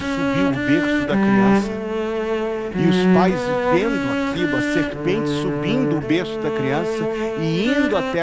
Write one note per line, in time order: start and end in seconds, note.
0.00 0.54 C#4
0.54 1.08 D4
1.10 1.62 G3
1.62 2.71 A3
2.74 3.28 F#3
3.29 3.81 B3
3.81 4.35 C#4
4.36 4.91 D4
4.92 6.01 D3
6.01 7.64 A3
7.64 7.92 D4
7.92 8.16 C4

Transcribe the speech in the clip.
subiu o berço da criança. E os pais vendo aquilo, a serpente subindo o berço da criança e indo até